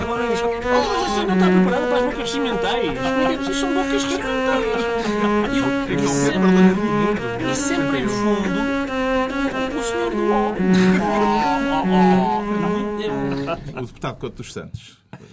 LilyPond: \new Staff \with { instrumentName = "cello" } { \time 4/4 \tempo 4 = 142 ais4. b8 ais8 gis8 fis4 | b4 ais2 c'4 | cis'2 c'4 ais4 | gis4 cis'4 cis4 fis4 |
gis4 ais8 c'8 cis'4 gis4 | cis'4 c'4 cis'8 c'8 ais4 | gis4 fis4 gis4 cis'4 | fis4 gis2 cis4 | }